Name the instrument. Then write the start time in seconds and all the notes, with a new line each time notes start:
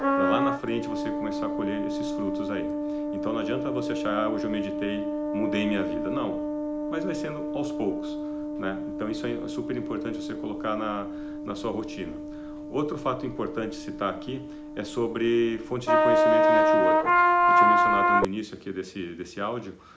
trombone
0.00 C#4
0.58 D4
15.87 D#4
17.05 F4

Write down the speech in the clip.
para lá na frente você começar a colher esses frutos aí. Então não adianta você achar, ah, hoje eu meditei, mudei minha vida. Não, mas vai sendo aos poucos. Né? Então isso é super importante você colocar na, na sua rotina. Outro fato importante citar aqui é sobre fontes de conhecimento e networking. Eu tinha mencionado no início aqui desse, desse áudio,